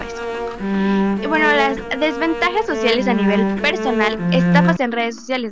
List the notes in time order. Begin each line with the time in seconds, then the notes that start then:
0.00 A#3
0.59 G3
1.17 A3
1.80 A#3
2.68 A3
2.98 G3
3.59 A3
4.18 F3